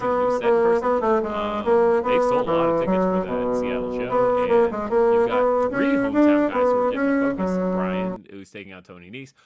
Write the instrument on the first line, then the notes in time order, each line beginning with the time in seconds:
bassoon
0.00 B3
0.42 A#3
0.81 B3
1.01 A3
1.22 G#3
1.64 A#3
2.02 B3
2.45 E3
2.85 F#3
3.26 B2
4.09 B3
4.48 A#3
4.71 G#3
4.89 A#3
5.29 B3
5.70 C#4
6.12 D4
6.52 B3
6.93 C#4
7.37 F#3